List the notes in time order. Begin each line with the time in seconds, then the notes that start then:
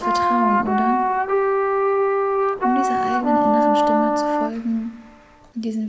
0.00 F4
0.65 F#4
1.28 G4
2.60 F#4
3.23 D4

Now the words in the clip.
Vertrauen, oder? Um dieser eigenen inneren Stimme zu folgen, diesen